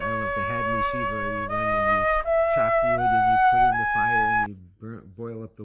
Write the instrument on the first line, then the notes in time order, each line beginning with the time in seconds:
flute
0.00 C#5
1.48 D#5
2.24 E5
2.97 F#5
3.71 G#5